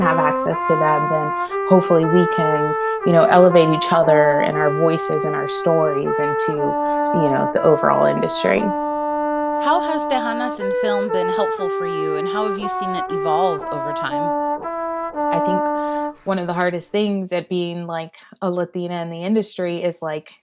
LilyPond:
\new Staff \with { instrumentName = "trombone" } { \time 4/4 \tempo 4 = 119 c'4 f'2 g'4 | a'2 g'4 f'4 | d'4 g'2. | a'4 d'2 e'4~ |
e'4 d'2.~ | d'4 b'4 a'4 g'4~ | g'4 fis'4 g'4 e'4 | d'4 e'4 d'2 | }